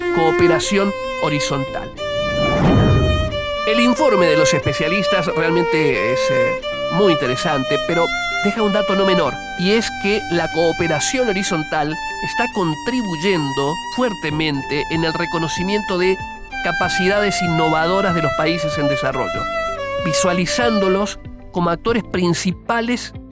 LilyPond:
\new Staff \with { instrumentName = "violin" } { \time 4/4 \tempo 4 = 91 f'4 c''2 d''4 | dis''4 d''4 c''4 d''4 | ais'4 c''4 d''4 dis''4 | f''4 d''4 g''2~ |
g''2 a''4 ais''4~ | ais''2 a''2~ | a''4 g''4 f''4 e''4 | d''4 e''4 cis''4 d''4 | }